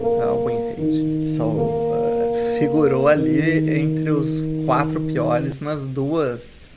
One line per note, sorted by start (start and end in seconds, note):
0.00 0.77 A#3
0.77 1.56 D#3
1.56 3.14 A#3
3.14 5.50 D#3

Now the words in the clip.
uh, win Rate. So, uh, figurou ali entre os quatro piores nas duas,